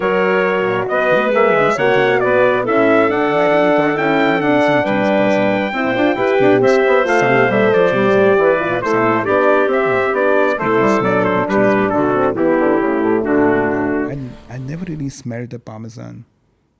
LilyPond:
<<
  \new Staff \with { instrumentName = "trumpet" } { \time 4/4 \tempo 4 = 136 cis''2 dis''4 e''4 | fis''4 d''4 e''4 fis''4~ | fis''4 g''4 fis''4 g''4~ | g''2. e''4 |
f''4 e''8 d''2~ d''8 | c''4 d''4 e''4 d''4 | c''4 d''8 c''8 b'4 a'4 | g'2 fis'2 | }
  \new Staff \with { instrumentName = "clarinet" } { \time 4/4 ais'2 b'2 | cis''4 b'4 a'2~ | a'2. b'4~ | b'4 c''4 b'4 c''4~ |
c''2. b'4 | a'4 g'2. | a'2 g'4 fis'4 | e'2 d'2 | }
  \new Staff \with { instrumentName = "horn" } { \time 4/4 fis'2. gis'4 | fis'2 e'4 d'4~ | d'4 e'4 d'2~ | d'4 e'8 f'8 g'2 |
f'8 g'8 a'4 g'4. f'8 | e'4 d'4 c'4 d'4 | e'4 d'2~ d'8 c'8 | b4 a2. | }
  \new Staff \with { instrumentName = "bassoon" } { \time 4/4 fis2 b4 ais8 gis8 | ais4 b4 cis'4 d'4~ | d'4 cis'4 d'4 g4~ | g4 c'8 d'8 e'8 d'8 c'8 b8 |
a4 g8 f8 g4 e4 | a4 b4 c'4 b4 | a8 g8 fis4 g4 d4 | e8 d8 cis8 a,8 d2 | }
>>